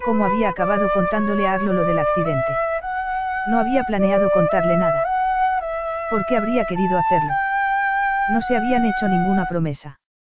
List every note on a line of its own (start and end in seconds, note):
0.00 0.55 B4
0.57 1.12 D5
1.12 1.68 C#5
1.68 2.24 D5
2.24 2.80 E5
2.80 3.93 F#5
3.97 4.48 D5
4.48 5.04 E5
5.04 5.60 F#5
5.60 6.72 E5
6.74 7.28 A5
7.28 8.39 G5
8.39 9.51 F#5